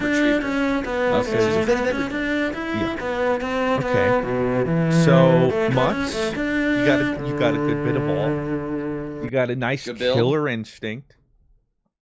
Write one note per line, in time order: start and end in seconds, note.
0.00 0.41 D4
0.41 0.83 C#4
0.85 1.25 B3
1.25 1.67 A3
1.68 1.89 B3
1.91 2.10 C#4
2.10 2.53 D4
2.53 2.96 E4
3.00 3.41 B3
3.41 3.81 C4
3.81 4.23 B3
4.23 4.65 B2
4.65 5.49 E3
5.49 5.70 A3
5.74 5.90 B3
5.90 6.11 C#4
6.12 6.33 A3
6.35 7.16 D4
7.16 9.27 D3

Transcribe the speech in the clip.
retriever. It Okay, so he's a bit of everything. Yeah. Okay. So mutts, you got a you got a good bit of all. You got a nice killer instinct,